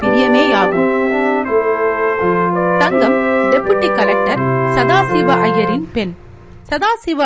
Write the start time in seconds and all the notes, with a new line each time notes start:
0.00 B3 D4 G4 D5
0.71 C4 E5
1.10 D4
1.44 A3 E4 A4 C5
2.19 F3 F4
2.52 B4 D5
2.89 C4 G4 C5 E5
3.63 G3 B4 D5
4.02 F4
4.35 C3 E4 G4 C5
5.07 F3 F4 A4